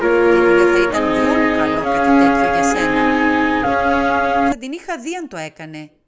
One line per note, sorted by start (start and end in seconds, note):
0.00 0.91 A#3
0.00 0.89 F4
0.00 0.91 A#4
0.00 0.92 C#5
0.89 1.80 C4
0.89 1.80 D#4
0.89 4.52 G#4
0.89 1.83 D#5
1.80 2.71 C#4
1.80 2.74 C#4
1.80 2.73 F5
2.71 3.62 C4
2.71 3.64 D#4
2.71 3.62 G#5
3.62 4.52 C#4
3.62 4.52 F5